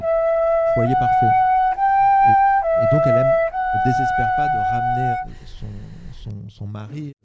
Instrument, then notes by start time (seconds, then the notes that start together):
flute
0.00 E5
0.86 F#5
1.75 G5
2.62 E5
3.51 F#5